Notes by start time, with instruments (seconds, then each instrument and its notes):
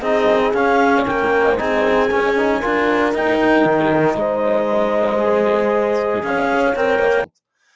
0.00 cello C4, trombone D#4, horn G#4, clarinet D#5
0.53 cello C#4, trombone C#4, clarinet F5
1.05 cello A#3, horn A#4, clarinet G5
1.56 cello C4, trombone D#4, horn G#4, clarinet G#5
2.10 trombone C#4, cello C#4
2.36 trombone D#4
2.60 cello D4, trombone F4, horn A#4
3.12 trombone D#4, cello D#4, clarinet G5
3.65 cello D#3
4.15 cello G#3, horn C5, clarinet D#5
5.18 trombone G#4
6.23 cello C#4, horn C#5, clarinet F5
6.75 cello C4, trombone A#4, clarinet G5
6.99 cello A#3